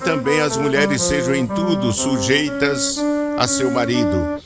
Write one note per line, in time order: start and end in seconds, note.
0.00 0.23 C4
0.23 0.48 B3
0.48 0.72 A3
0.74 0.97 G3
0.97 1.46 F3
1.48 1.95 G3
1.95 2.44 C3
2.44 2.93 C#4
2.95 3.44 D4
3.44 3.91 C#4
3.91 4.40 D4